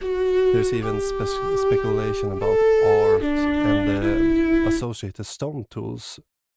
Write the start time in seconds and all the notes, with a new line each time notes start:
0.01 F#4
0.81 G4
2.41 A4
3.21 D4
4.01 E4